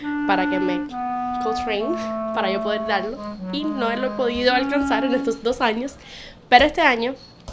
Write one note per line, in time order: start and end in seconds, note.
0.00 0.88 D4
0.88 1.77 B3
1.77 3.11 A3
3.12 3.34 G#3
3.37 3.57 F#3
3.57 4.47 G#3
4.47 5.37 C#4